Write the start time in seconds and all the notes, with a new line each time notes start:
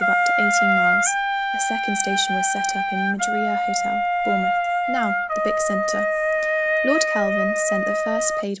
0.00 F5
1.05 G5
3.18 F5
5.28 D#5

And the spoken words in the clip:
of up to 18 miles. A second station was set up in Madeira Hotel, Bournemouth. Now, the big centre. Lord Kelvin sent the first paid